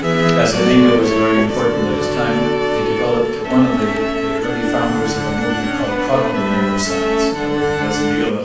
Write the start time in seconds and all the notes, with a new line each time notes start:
0.00 E3 B3 G#4 E5
0.51 F#3 F#4 A4 D5
0.78 G#3
0.99 A3 E4 C#5
1.47 D3 F#4 D5
3.44 A3 C#4 E5
4.40 D4 F#5
4.90 D3
5.39 D4
5.65 C#4
5.87 B3 B4
6.11 A3
6.34 G3 E5
6.85 A3 C#4 A4
7.32 D3 D4 F#5